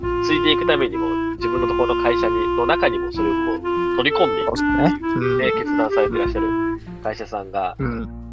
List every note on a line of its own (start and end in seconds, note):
0.00 0.90 F4
0.90 1.35 E4
1.39 3.13 F4
3.13 3.58 E4
3.61 4.06 F4
4.07 4.52 A4
4.53 4.98 D4
4.99 5.20 E4
5.20 5.43 G4
5.43 5.64 A4
5.64 5.86 D4
5.88 6.11 G4
6.11 6.32 F4
6.32 6.77 E4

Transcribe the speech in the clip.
継いでいくためにも、自分のところの会社にの中にもそれをこう取り込んでいくっていううんね、決断されていらっしゃる会社さんがうん。